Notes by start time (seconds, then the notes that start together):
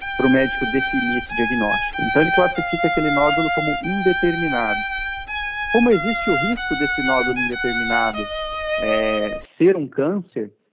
0.00 G5
1.28 G#5
1.93 G5
2.55 F5
3.82 G5
5.27 G#5
5.91 F5
6.56 F#5
7.35 G#5
7.52 F#5
8.13 D#5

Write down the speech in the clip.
para o médico definir esse diagnóstico. Então ele classifica aquele nódulo como indeterminado. Como existe o risco desse nódulo indeterminado é, ser um câncer,